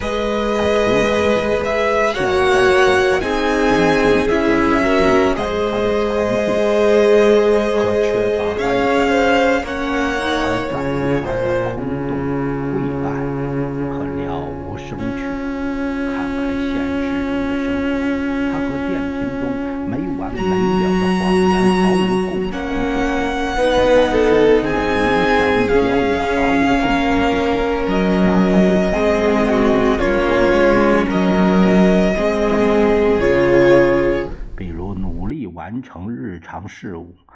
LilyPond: <<
  \new Staff \with { instrumentName = "violin" } { \time 4/4 \tempo 4 = 56 dis''4. e''8 fis''4 gis''4 | e''4 dis''2. | f''4 fis''4 gis''2~ | gis''1~ |
gis''2. ais''4~ | ais''4 fis''2 gis''4 | f''2 dis''2 | cis''4 dis''2 cis''4 | }
  \new Staff \with { instrumentName = "violin" } { \time 4/4 b'2 cis''4 gis'4~ | gis'8 ais'8 c''2. | cis''8 c''8 cis''4. c''8 cis''4~ | cis''1~ |
cis''1~ | cis''2 b'8 a'8 gis'4~ | gis'4 ais'2 gis'8 fis'8 | f'4 ais'4 gis'2 | }
  \new Staff \with { instrumentName = "viola" } { \time 4/4 gis'2 fis'4 dis'4 | e'8 fis'8 gis'2.~ | gis'4 cis'8 dis'8 f'2~ | f'1~ |
f'2. fis'4~ | fis'4 cis'4 dis'2 | cis'2. c'4 | cis'2 c'4 f'4 | }
  \new Staff \with { instrumentName = "cello" } { \time 4/4 gis2 ais4 c'4 | cis'4 gis2. | cis'4 ais4 cis8 ais,8 cis4~ | cis2 cis'2~ |
cis'2. fis4~ | fis4 ais4 b4 c'4 | cis'4 ais4 fis4 gis4 | ais8 gis8 fis4 gis4 cis4 | }
>>